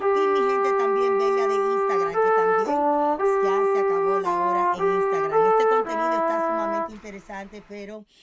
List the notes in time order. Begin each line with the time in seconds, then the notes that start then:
0.00 G4
2.13 A4
2.65 D4
3.18 G4
4.24 F4
4.78 G4
5.31 A4
5.85 E4